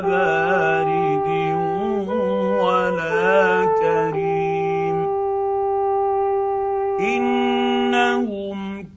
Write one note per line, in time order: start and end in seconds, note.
0.01 2.07 G4
2.07 3.09 B4
3.09 4.12 A4
4.12 8.26 G4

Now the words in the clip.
بارد ولا كريم إنهم